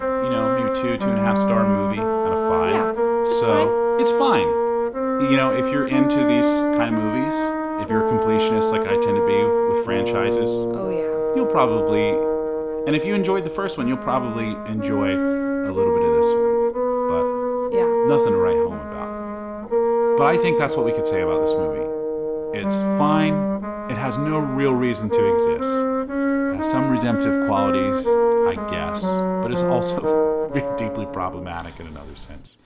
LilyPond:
\new Staff \with { instrumentName = "bassoon" } { \time 4/4 \tempo 4 = 61 c'4 g4 a4 ais4~ | ais4 c'4 d'4 dis'4 | a4 ais4 ais,4 dis4~ | dis2 gis4 cis'4 |
ais4 b4 ais4 gis4 | ais4 dis2 g4 | gis4. ais8 c'8 cis'8 dis'8 cis'8 | c'8 ais8 gis8 fis8 f8 dis8 cis4 | }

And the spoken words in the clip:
you know, maybe two, two and a half star movie out of five. Yeah, it's so, fine. it's fine. You know, if you're into these kind of movies, if you're a completionist like I tend to be with franchises, Oh yeah, you'll probably, and if you enjoyed the first one, you'll probably enjoy a little bit of this one. But yeah, nothing to write home about. But I think that's what we could say about this movie. It's fine. It has no real reason to exist. It has some redemptive qualities, I guess, but it's also very deeply problematic in another sense.